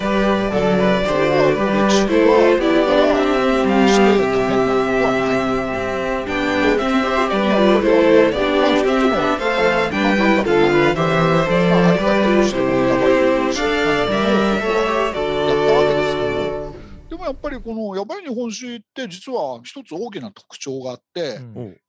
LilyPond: <<
  \new Staff \with { instrumentName = "violin" } { \time 4/4 \tempo 4 = 115 d''1 | c''4 d''4 e''4 f''4 | e''1 | g''4 e''4 d''4 c''4 |
d''4 e''4 f''4 g''4 | f''4 e''4 d''2 | c''2 f''4 e''4~ | e''4 d''2. | }
  \new Staff \with { instrumentName = "violin" } { \time 4/4 b'4 a'8 b'8 c''4 b'4 | a'4 g'2.~ | g'1~ | g'4. c''8 b'4 a'4 |
g'2 c''4 b'4 | a'8 b'8 c''2 b'4 | g'2 d''2 | cis''4 a'2. | }
  \new Staff \with { instrumentName = "viola" } { \time 4/4 g'4 a'4 g'8 fis'8 g'4 | e'8 f'8 e'8 d'4 c'4 b8 | c'1 | d'4 c'8 g'4 f'8 e'4 |
d'4 c'8 d'8 a'4 d'8 e'8 | f'4 g'4 a'4 g'8 f'8 | e'2 a'4 ais'4 | a'8 g'8 fis'2. | }
  \new Staff \with { instrumentName = "cello" } { \time 4/4 g4 fis4 d4 g4 | a4 b4 c'4 g4 | c2. c'4 | b4 c'4 g4 a4 |
b4 c'8 b8 a4 g4 | d4 e4 f4 g4 | c4 c'4 d'4 g4 | a4 d2. | }
>>